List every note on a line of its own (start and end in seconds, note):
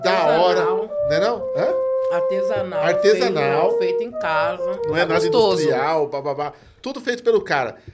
0.00 0.42 E5
0.42 0.87 A4
0.88 1.34 D5
1.37 2.71 C5
2.71 3.17 D5
3.18 4.10 A#4
4.12 4.33 D#5
4.33 4.56 D5
4.57 4.77 C5
4.77 5.00 A#4
5.05 5.44 A4
5.44 5.90 A#4